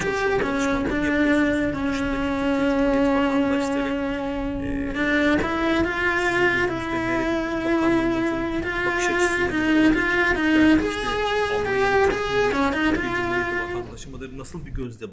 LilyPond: \new Staff \with { instrumentName = "cello" } { \time 4/4 \tempo 4 = 139 g'4 cis'4 d'2 | cis'1~ | cis'2.~ cis'8 d'8~ | d'8 e'4 f'2 e'8~ |
e'1 | f'2 dis'4 f'4 | dis'4 gis'2 g'4 | gis'4 cis'8 dis'8 f'2 | }